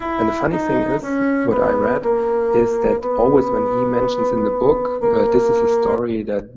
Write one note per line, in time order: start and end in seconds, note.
0.00 0.48 E4
0.51 1.01 D#4
1.01 1.50 C#4
1.50 2.00 B3
2.03 3.00 A#3
3.00 5.00 B3
5.00 5.98 A#3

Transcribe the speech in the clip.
And the funny thing is, what I read is that always when he mentions in the book, uh, this is a story that